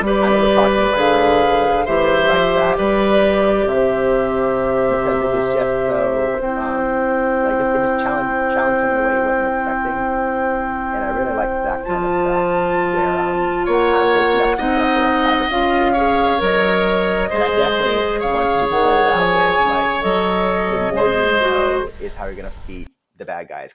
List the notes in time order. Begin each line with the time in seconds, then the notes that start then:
0.00 G3 G4 B4 D5
0.95 D3 G#4 F5
1.85 E3 G4 C5 E5
2.30 F3
2.77 G3 B4 D5
3.66 C3 C5 E5
6.39 C4 E4 G5
11.84 F3 F4 A5
13.65 A#3 C#5 F#5
14.57 C4 D#4 D#5
15.49 C#4 F4 F5
15.92 G#4 C#5
16.38 F#3 A#4 D#5
17.30 G#3 G#4 C5
18.20 C#3 C#5 F5
18.69 D#3 F#5
19.14 F3 G#5
19.58 C#3
20.01 F#3 A4 D#5
20.92 G#3 G#4 C5
21.40 F#4